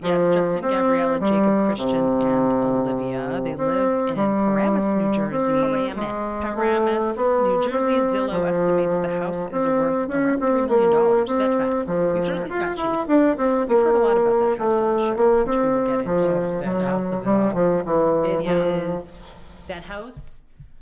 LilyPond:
\new Staff \with { instrumentName = "bassoon" } { \time 4/4 \tempo 4 = 101 f4 c'4 g4 c4~ | c2 c'4 g4~ | g4 c'4 gis4 a4 | b4 c'4 f2 |
c'4 cis'8 c'8 ais4 c'4 | f4 f'8 e'8 d'8 c'8 ais4~ | ais8 a4 ais8 c'4 f4 | fis4 g8 f8 e4 f4 | }